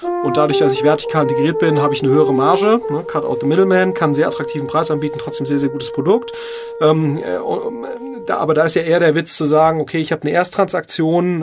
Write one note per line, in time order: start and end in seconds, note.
0.02 0.49 F4
0.49 0.74 G4
0.74 0.99 A4
1.02 1.51 A#4
1.51 1.98 A4
1.98 2.74 G4
2.80 3.02 A4
3.02 9.07 A#4